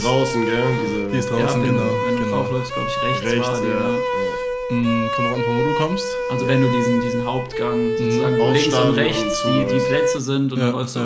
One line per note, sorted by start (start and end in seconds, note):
0.00 1.07 A#4
1.09 2.69 B4
2.69 3.21 C#5
3.21 4.82 B4
4.83 5.34 C#5
5.34 5.87 A#4
5.87 7.48 B4
7.51 9.12 A4
9.12 9.65 D5
9.66 10.18 B4